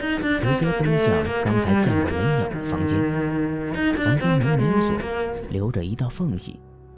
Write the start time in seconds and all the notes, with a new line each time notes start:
0.00 D#4
0.21 D4
0.44 C4
0.62 A#3
0.85 A3
1.25 A#3
1.48 G#3
1.67 G3
1.87 D#3
2.09 A#3
2.53 D#3
3.74 D#4
3.96 D4
4.20 C4
4.42 A#3
4.58 G#3
5.01 A#3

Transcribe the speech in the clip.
直接奔向刚才见过人影的房间。房间门没有锁，留着一道缝隙，